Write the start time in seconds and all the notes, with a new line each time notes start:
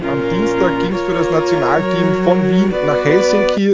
0.00 A#2 C#4 F4 A#4
0.90 A#3 F4 A#4 C#5
1.76 F#3
1.83 F#4
2.70 B3 B4 D5